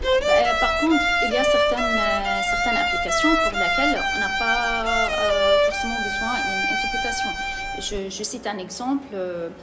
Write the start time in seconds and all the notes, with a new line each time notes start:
0.03 C5
0.21 D5
0.45 E5
0.89 F5
1.30 D5
1.77 E5
2.24 F5
3.07 E5
3.53 F5
3.95 G5
4.86 F5
5.08 D#5
5.30 D5
5.70 G5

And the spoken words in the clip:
Euh, par contre, il y a certaines, euh, certaines applications pour lesquelles on n'a pas forcément besoin d'une interprétation. Je, cite un exemple